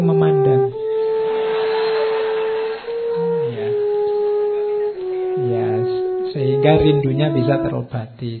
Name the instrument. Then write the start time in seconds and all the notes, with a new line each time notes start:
horn
0.00 G4
0.71 A4
2.84 A#4
3.53 G#4
4.93 F#4
6.33 G#4
7.05 E4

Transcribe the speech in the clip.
memandang. Ya. Ya, sehingga rindunya bisa terobati.